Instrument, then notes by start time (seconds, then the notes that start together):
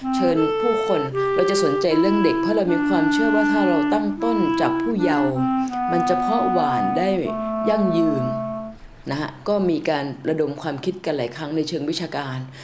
clarinet
0.00 C4
0.33 A4
1.12 G4
1.86 E4
2.64 D4
4.17 E4
4.94 D4
5.31 C4
5.67 B3
7.23 A3